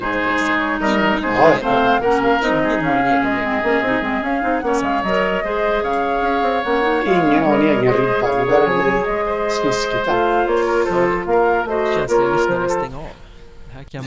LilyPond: <<
  \new Staff \with { instrumentName = "flute" } { \time 4/4 \tempo 4 = 149 c''4. cis''8 dis''4 c''4 | f''4 fis''8 f''8 dis''4 f''4 | dis''2~ dis''8 f''4 fis''8 | f''8 dis''2 f''4.~ |
f''8 fis''4 f''4 dis''4.~ | dis''8 f''8 fis''8 gis''4 dis''4.~ | dis''4 f''4 cis''4 c''4 | f''4 dis''4 cis''4 c''4 | }
  \new Staff \with { instrumentName = "oboe" } { \time 4/4 gis'2 ais'4 gis'4 | c''4 ais'4. gis'4.~ | gis'2.~ gis'8 cis''8~ | cis''4. c''4 cis''4.~ |
cis''2.~ cis''8 c''8~ | c''8 cis''2~ cis''8 c''4~ | c''2~ c''8 ais'8 a'4 | ais'4 c''4 ais'4. a'8 | }
  \new Staff \with { instrumentName = "clarinet" } { \time 4/4 dis'1 | c'4 cis'4 dis'4. cis'8~ | cis'8 c'8 cis'8 dis'8 c'8 cis'8 dis'8 cis'8~ | cis'8 ais'4 gis'2~ gis'8~ |
gis'8 cis'8 dis'8 f'8 cis'8 ais'4 gis'8~ | gis'1~ | gis'4 f'2.~ | f'4 fis'4 f'2 | }
  \new Staff \with { instrumentName = "bassoon" } { \time 4/4 gis,4 gis4 g4 gis4 | a4 ais4 c'4 cis'4 | gis4 ais8 c'8 gis8 cis'8 c'8 ais8 | gis8 fis4 gis4 cis4 cis'8 |
c'8 ais4 gis4 g4 gis8~ | gis8 cis8 dis8 f8 fis8 gis4.~ | gis4 a4 ais4 f4 | ais4 a4 ais4 f4 | }
>>